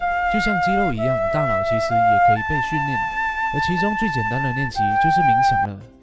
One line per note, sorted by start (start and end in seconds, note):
0.00 0.93 F5
0.97 1.89 E5
1.89 2.35 F5
2.35 4.71 A5
4.74 5.65 G5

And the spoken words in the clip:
就像肌肉一样，大脑其实也可以被训练，而其中最简单的练习就是冥想了。